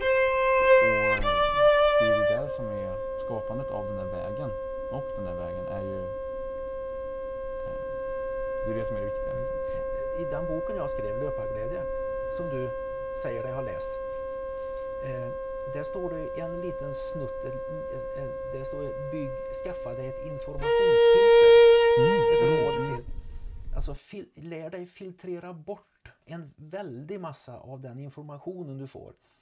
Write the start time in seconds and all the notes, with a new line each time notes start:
0.00 C5
1.22 D5
2.37 C5
20.61 A#4